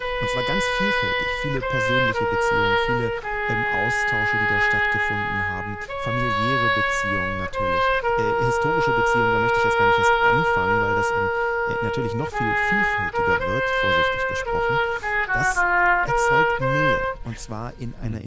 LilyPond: \new Staff \with { instrumentName = "oboe" } { \time 4/4 \tempo 4 = 112 b'2. c''4 | ais'2 gis'2~ | gis'2. cis''4~ | cis''2 c''4 ais'4~ |
ais'1~ | ais'2. gis'4~ | gis'8 ais'8 c''2 ais'4 | gis'8 fis'8 f'4 ais'4 c''4 | }